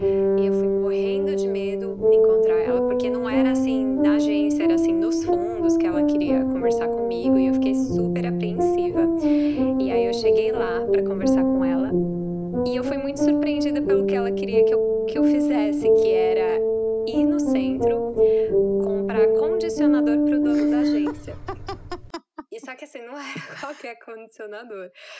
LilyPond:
\new Staff \with { instrumentName = "tuba" } { \time 4/4 \tempo 4 = 91 g2. a4 | b4 c'4 d'4 e'4 | f'8 e'8 d'8 c'8 ais4 c'4 | f4 f'8 e'8 d'8 c'8 ais8 a8 |
ais8 g8 c'4 f4 b8 cis'8 | d'4 g4 a4 d'4 | a2 d'8 c'8 ais8 a8 | g4 a4 d'2 | }